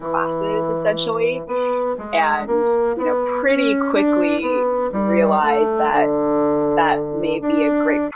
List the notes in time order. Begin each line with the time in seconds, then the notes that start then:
0.00 E3
1.46 B3
1.98 G#3
2.46 A#3
2.97 B3
3.44 C#4
3.93 D4
4.41 B3
4.92 G3
5.41 A3
5.91 D3
7.41 D4